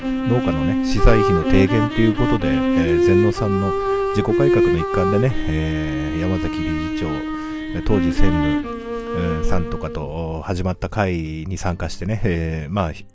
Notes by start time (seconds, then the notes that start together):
0.00 C4
0.96 G4
1.42 C4
1.67 D4
1.90 D#4
2.16 D4
2.40 C4
2.84 F4
3.35 G4
4.29 F4
4.77 G4
5.30 D#4
7.88 C4
8.16 D4
8.63 A#3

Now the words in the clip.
農家のね、資材費の低減ということで、えー、全農さんの自己改革の一環でね、えー、山崎理事長、当時専務、さんとかと始まった会に参加してね、えー、まあ、